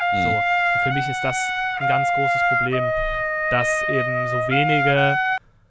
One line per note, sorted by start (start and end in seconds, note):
0.00 0.90 F5
0.90 1.79 F#5
1.80 2.69 F5
2.71 4.49 D#5
4.49 4.94 F5
4.95 5.38 F#5